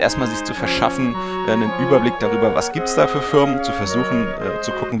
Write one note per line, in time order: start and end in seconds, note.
0.00 0.55 G#3
0.00 0.55 D#4
0.00 0.55 C5
0.00 1.11 G#5
0.55 1.11 F3
0.55 1.10 C#4
0.55 2.73 C#5
1.10 1.64 F#3
1.10 1.65 F#4
1.10 1.66 A#5
1.64 2.19 F3
1.64 2.17 F4
1.64 2.20 G#5
2.17 2.73 A#3
2.17 2.71 A#4
2.17 3.30 F#5
2.71 3.26 C4
2.71 3.80 G#4
2.71 3.57 D#5
3.26 3.81 C#4
3.26 3.85 F5
3.57 4.39 C#5
3.83 4.38 F#3
3.83 4.37 A#4
3.83 4.92 D#5
4.37 4.92 G#3
4.37 4.64 G#4
4.37 4.92 C5
4.67 4.92 F#4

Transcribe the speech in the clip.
erstmal sich zu verschaffen, äh, einen Überblick darüber, was gibt es da für Firmen, zu versuchen äh, zu gucken,